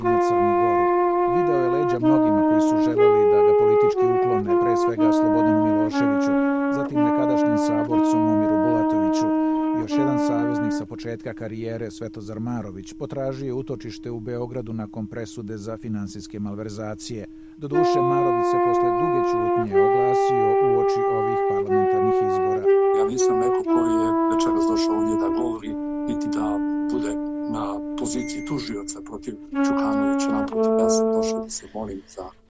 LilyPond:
\new Staff \with { instrumentName = "saxophone" } { \time 4/4 \tempo 4 = 61 f'2 dis'4 gis'4 | fis'8 f'8 dis'4 cis'4 d'4 | dis'2 d'4 dis'4~ | dis'1~ |
dis'2 f'2 | g'2 fis'4 g'8 fis'8 | e'2 d'2~ | d'2 cis'4 a4 | }